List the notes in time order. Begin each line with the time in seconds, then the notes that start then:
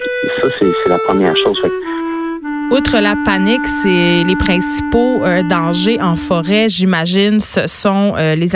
0.00 B4
0.61 A4
1.21 G4
1.52 F#4
1.82 E4
2.40 D4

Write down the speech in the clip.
ça, c'est la première chose. Outre la panique, c'est les principaux euh, dangers en forêt, j'imagine, ce sont euh, les